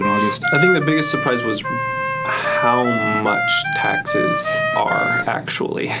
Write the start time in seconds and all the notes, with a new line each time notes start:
0.00 C5
0.42 F5
0.80 D5
1.63 C5
2.43 D5
2.83 E5
3.25 F5
3.63 G5
4.06 D5
4.43 D#5
4.86 F5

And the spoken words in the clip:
in August? I think the biggest surprise was how much taxes are actually.